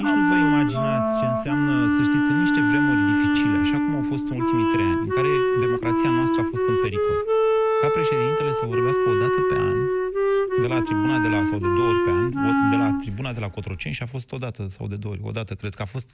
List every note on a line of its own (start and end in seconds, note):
0.00 0.72 D4
0.72 1.44 A3
1.46 4.35 D4
4.36 5.06 E4
5.06 5.79 F#4
5.80 6.51 E4
6.51 6.87 F#4
6.90 7.25 G#4
7.25 8.68 A4
8.68 10.11 F#4
10.11 10.48 G4
10.48 10.66 F#4
10.68 10.84 E4
10.84 11.56 D#4
11.60 12.31 F4
12.31 13.03 C#4